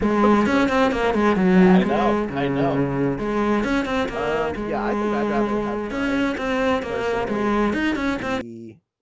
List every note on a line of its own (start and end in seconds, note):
0.00 0.46 G#3
0.46 0.69 C#4
0.69 0.91 C4
0.91 1.14 A#3
1.14 1.36 G#3
1.36 1.81 F#3
1.83 2.28 G#3
2.29 3.18 C#3
3.18 3.63 G#3
3.63 3.85 C#4
3.85 4.07 C4
4.08 4.54 A#3
4.55 5.90 G#3
5.90 6.36 C#4
6.37 6.82 C4
6.82 7.27 A#3
7.27 7.73 G#3
7.73 7.95 D#4
7.95 8.18 C#4
8.22 8.41 C4